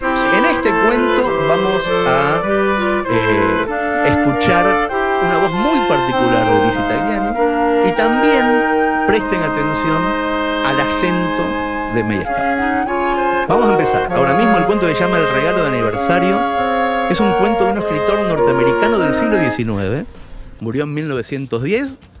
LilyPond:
<<
  \new Staff \with { instrumentName = "flute" } { \time 4/4 \tempo 4 = 98 c''2. d''4~ | d''4 c''4 f''2 | g''4 a''4 g''4 f''4~ | f''4 g''2 dis''4~ |
dis''2 gis''2 | f''8 fis''8 gis''4 fis''4 f''4 | dis''2 f''2 | fis''8 f''8 dis''4 cis''4 dis''4 | }
  \new Staff \with { instrumentName = "oboe" } { \time 4/4 g'4 a'8 b'8 c''2 | b'4 c''8 b'8 a'4 d''4 | c''1 | ais'2. c''4~ |
c''1 | gis'4 cis''8 c''8 ais'8 c''8 cis''4 | c''2 cis''2~ | cis''4 c''4 ais'4. gis'8 | }
  \new Staff \with { instrumentName = "clarinet" } { \time 4/4 e'4. f'8 g'4 a'4 | g'8 f'8 e'4 d'4 ais'8 a'8 | g'4 f'4 dis'2 | d'4 dis'2.~ |
dis'1 | cis'8 dis'8 f'4 fis'4 gis'4~ | gis'1 | ais'4 gis'4 f'4 dis'4 | }
  \new Staff \with { instrumentName = "bassoon" } { \time 4/4 c'8 b8 a4 e4 f4 | g4 a4 d'2 | e'4 f'4 c'8 ais8 gis4 | ais4 dis2 gis4~ |
gis1 | cis'4 cis4 dis4 f8 fis8 | gis2 cis'4 c'4 | ais4 gis4 ais4 c'4 | }
>>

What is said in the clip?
En este cuento vamos a eh, escuchar una voz muy particular de Lizzie Tagliani y también presten atención al acento de May Escápula. Vamos a empezar. Ahora mismo el cuento se llama El regalo de aniversario. Es un cuento de un escritor norteamericano del siglo XIX. Murió en 1910.